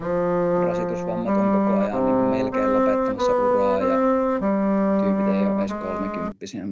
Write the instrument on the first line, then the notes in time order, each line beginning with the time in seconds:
bassoon
0.00 F3
1.25 G3
1.90 C3
2.51 C4
3.17 B3
3.79 C4
4.40 G3
5.68 G#3